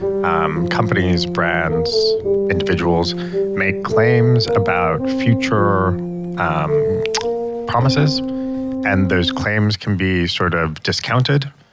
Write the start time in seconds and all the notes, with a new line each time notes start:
0.00 G3
0.56 F3
1.68 A#3
1.91 A3
2.23 G3
2.78 F3
3.31 G3
3.89 A3
4.46 A#3
4.99 C4
5.56 F3
6.67 A3
7.20 A#3
7.79 C4